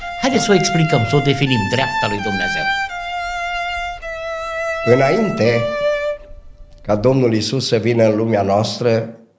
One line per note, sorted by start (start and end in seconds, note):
0.00 1.45 F5
1.45 2.18 A5
2.18 2.89 G5
2.89 3.98 F5
4.01 5.44 E5
5.44 6.17 D5